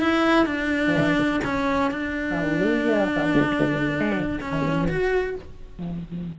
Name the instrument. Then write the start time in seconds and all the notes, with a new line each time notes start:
cello
0.00 E4
0.46 D4
1.44 C#4
1.91 D4
4.40 C#4
4.88 F#4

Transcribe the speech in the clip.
Lord. Lord. Thank you, Father. Hallelujah. Hallelujah. Thank you, Lord. Thank God. Hallelujah. Mhm.